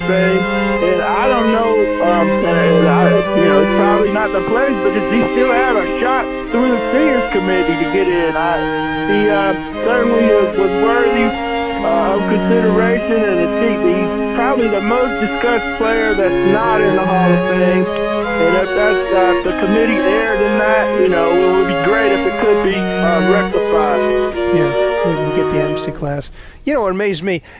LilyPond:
<<
  \new Staff \with { instrumentName = "violin" } { \time 4/4 \tempo 4 = 74 f''4 dis''4 c''4 d''4~ | d''4 c''2. | f''2 g''2 | dis''4 f''2 dis''4~ |
dis''2 f''4. fis''8 | gis''2 dis''8 f''8 fis''8 ais''8 | gis''2 f''2 | fis''4 dis''4 d''4 dis''4 | }
  \new Staff \with { instrumentName = "violin" } { \time 4/4 c''4. b'8 c''2 | b'4 g'2. | c''4 ais'2. | c''4 gis'4 ais'2 |
gis'1 | cis''2~ cis''8 b'8 cis''4 | dis''8 cis''8 c''4 cis''2 | dis''8 cis''8 b'4 ais'2 | }
  \new Staff \with { instrumentName = "viola" } { \time 4/4 gis'2 dis'4 gis'4 | g'8 f'8 dis'2.~ | dis'4 d'4 dis'2~ | dis'4 cis'2. |
c'2 cis'4. dis'8 | f'8 fis'8 gis'2 fis'8 f'8 | dis'4 gis'2 cis'8 gis'8 | ais'4 gis'8 fis'8 f'8 fis'16 gis'16 fis'4 | }
  \new Staff \with { instrumentName = "cello" } { \time 4/4 f8 g8 gis4. g8 f4 | g4 c'2. | a4 ais4 dis2 | gis4 cis'8 c'8 ais8 gis8 fis4 |
gis2 cis'2 | cis8 dis8 f8 fis8 gis4 ais4 | c'4 ais8 gis8 cis'4 ais8 gis8 | fis4 gis4 ais4 dis4 | }
>>